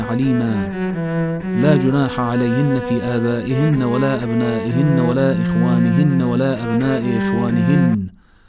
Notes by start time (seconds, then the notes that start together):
0.00 B3
0.23 A3
0.48 G3
0.71 F#3
0.93 E3
1.42 F#3
1.89 B3
3.49 A3
3.75 G#3
4.22 A3
4.70 E3
5.16 F3
6.56 A#3
6.82 A3
7.01 G3
7.50 F3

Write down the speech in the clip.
عليما. لا جناح عليهن في آبائهن ولا أبنائهن ولا إخوانهن ولا أبناء إخوانهن